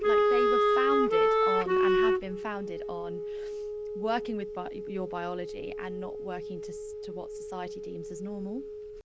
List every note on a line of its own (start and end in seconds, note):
0.00 1.09 G#4
1.09 1.63 A4
1.65 2.17 F#4
2.17 8.99 G#4